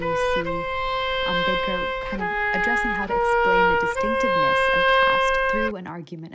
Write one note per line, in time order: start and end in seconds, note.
0.00 0.44 B4
0.45 2.19 C5
2.19 3.07 G#4
3.08 3.95 A#4
3.95 5.71 C5